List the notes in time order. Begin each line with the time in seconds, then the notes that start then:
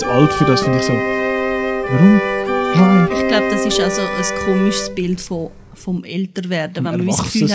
0.00 B3 G4 D5 G5
0.30 G3
0.62 C4 C5 D#5
1.82 G3 B4 D5
2.46 B3 D5 G5
2.76 F5
3.08 C4 C5 D#5
3.69 G3 B4 D5